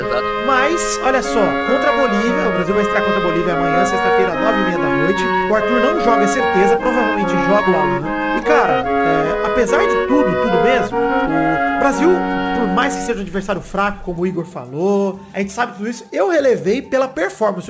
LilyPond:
<<
  \new Staff \with { instrumentName = "flute" } { \time 4/4 \tempo 4 = 146 dis''2. f''4~ | f''4. dis''2~ dis''8~ | dis''8 f''4 fis''4 gis''4.~ | gis''8 ais''4 dis''4 f''4 g''8~ |
g''8 gis''2 ais''4 gis''8~ | gis''8 fis''4 f''4 dis''4 cis''8~ | cis''8 dis''4 f''4 fis''4 f''8~ | f''4 fis''2. | }
  \new Staff \with { instrumentName = "oboe" } { \time 4/4 c''2. cis''4~ | cis''2~ cis''8 c''4.~ | c''8 cis''2 dis''4 cis''8~ | cis''4. c''4 cis''4.~ |
cis''8 c''4 cis''2 c''8~ | c''8 cis''8 dis''8 cis''4 b'4 cis''8~ | cis''8 b'2 ais'4 gis'8~ | gis'4 ais'2. | }
  \new Staff \with { instrumentName = "clarinet" } { \time 4/4 gis'1~ | gis'8 ais'2 gis'4.~ | gis'4. ais'4 dis'4 f'8~ | f'8 fis'4 gis'2 ais'8~ |
ais'8 dis'4 cis'4 fis'8 f'8 dis'8~ | dis'8 ais'4 gis'2 fis'8~ | fis'4. gis'4 cis'4.~ | cis'1 | }
  \new Staff \with { instrumentName = "bassoon" } { \time 4/4 gis2. cis'4 | c'8 ais8 gis8 fis4 gis4.~ | gis8 cis'8 c'8 ais4 c'4 cis'8~ | cis'8 fis4 gis4 cis'4 ais8~ |
ais8 gis4 f4 fis4 gis8~ | gis8 ais8 c'8 cis'4 gis4 ais8~ | ais8 b4 ais8 gis8 ais8 c'8 cis'8~ | cis'8 cis8 fis2. | }
>>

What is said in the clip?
exato. Mas, olha só, contra a Bolívia, o Brasil vai estrear contra a Bolívia amanhã, sexta-feira, nove e meia da noite. O Arthur não joga, é certeza, provavelmente joga o Alan. E, cara, é, apesar de tudo, tudo mesmo, o Brasil, por mais que seja um adversário fraco, como o Igor falou, a gente sabe tudo isso, eu relevei pela performance.